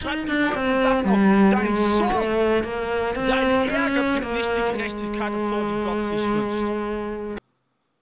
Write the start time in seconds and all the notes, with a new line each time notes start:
0.01 D#4
0.27 D4
0.54 C4
1.04 G3
1.56 G#3
2.12 A3
2.63 A#3
3.15 C4
3.70 C#4
4.22 A#3
4.74 G#3